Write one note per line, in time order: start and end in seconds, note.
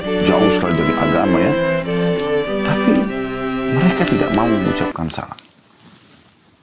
0.00 0.64 F#3
0.00 0.65 D4
0.00 0.62 A4
0.00 0.61 D5
0.62 1.24 G#3
0.62 1.22 B3
0.62 1.85 E4
0.62 1.22 E5
1.22 1.54 A3
1.22 2.44 C4
1.22 1.84 C5
1.55 1.85 E3
1.85 2.15 F3
1.85 2.46 A4
1.85 3.07 D5
2.17 2.47 D3
2.45 3.09 G3
2.45 3.06 B3
2.45 4.91 G4
3.08 4.30 C3
3.08 3.97 C4
3.08 4.92 E5
3.97 4.28 D4
4.30 4.61 C4
4.30 4.62 E4
4.62 4.92 B3
4.62 4.92 D4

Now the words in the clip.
jauh sekali dari agama ya. Tapi mereka tidak mau mengucapkan salam.